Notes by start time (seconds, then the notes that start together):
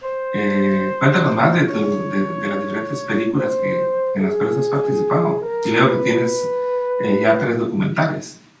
0.01 C5
1.67 C#5
3.36 C5
4.18 G#4
5.42 A#4
5.81 B4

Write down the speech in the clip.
Eh, cuéntanos más de, tu, de, de, las diferentes películas que, en las cuales has participado. Y veo que tienes eh, ya tres documentales.